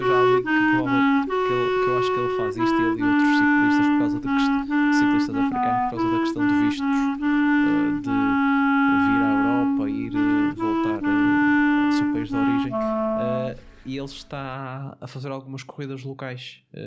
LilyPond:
\new Staff \with { instrumentName = "clarinet" } { \time 4/4 \tempo 4 = 142 fis'4 dis'4 cis'4 fis'4~ | fis'2 e'4 d'4~ | d'2 cis'4 d'4~ | d'8 cis'8 b4 e'4 d'4 |
cis'4 d'2 cis'4~ | cis'1 | d'4 e'4 d'2~ | d'4 cis'4 a2 | }